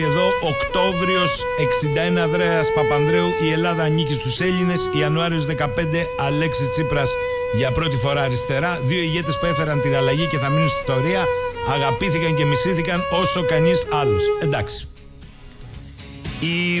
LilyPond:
\new Staff \with { instrumentName = "violin" } { \time 4/4 \tempo 4 = 130 b'4 cis''8 b'8 cis''4 b'4 | a'1~ | a'4. fis'2 b'8~ | b'1~ |
b'1 | cis''4 b'4 cis''4. b'8~ | b'4 ais'4 b'2 | cis''4 b'4 gis'2 | }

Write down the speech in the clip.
εδώ, Οκτώβριος 61 Ανδρέα Παπανδρέου, η Ελλάδα ανήκει στους Έλληνες. Ιανουάριος 15 Αλέξης Τσίπρας για πρώτη φορά αριστερά. Δύο ηγέτες που έφεραν την αλλαγή και θα μείνουν στην ιστορία. Αγαπήθηκαν και μισήθηκαν όσο κανείς άλλος. Εντάξει. Η